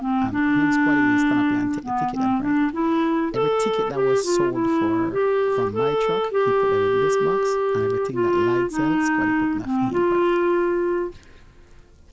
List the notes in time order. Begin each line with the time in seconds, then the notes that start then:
0.00 C4
0.31 D4
1.82 B3
2.12 C4
2.41 D4
2.72 E4
3.32 A4
3.94 G4
4.23 F4
4.52 E4
5.11 G4
5.72 A4
6.31 G4
8.12 F4
8.69 D#4
9.64 C4
9.91 F4